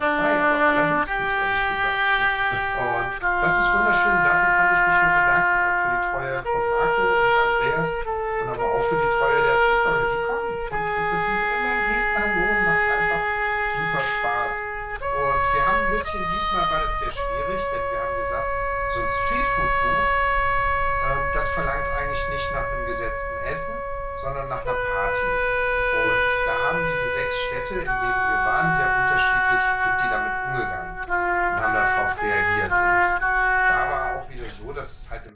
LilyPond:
\new Staff \with { instrumentName = "oboe" } { \time 4/4 \tempo 4 = 56 d'4 g'2 f'4~ | f'2 ais'4. a'8 | ais'2 gis'2~ | gis'2 cis''4 dis''4 |
cis''1~ | cis''2. b'4~ | b'2 fis'2~ | fis'4 f'8 fis'8 gis'8 f'8 fis'4 | }